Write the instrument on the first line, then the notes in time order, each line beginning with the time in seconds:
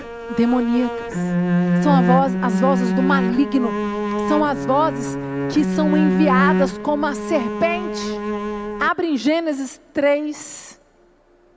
cello
0.00 A#3
1.14 F3
2.22 F#3
3.33 G#3
4.44 C#3
5.57 F#3
6.68 G#3